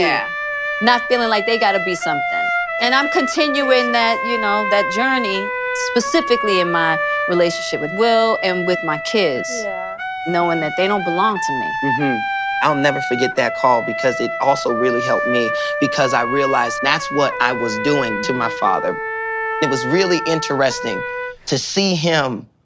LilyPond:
\new Staff \with { instrumentName = "trumpet" } { \time 4/4 \tempo 4 = 90 d''2 e''4 f''4 | e''4 d''4 c''2 | b'4 cis''4 d''4 e''4~ | e''2. fis''4~ |
fis''8 g''8 a''4 g''4 fis''4 | e''2 d''2 | cis''4 d''8 cis''8 b'2 | a'2. b'4 | }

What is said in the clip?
Yeah. Not feeling like they got to be something. And I'm continuing that, you know, that journey specifically in my relationship with Will and with my kids. Yeah. Knowing that they don't belong to me. hmm I'll never forget that call because it also really helped me because I realized that's what I was doing to my father. It was really interesting to see him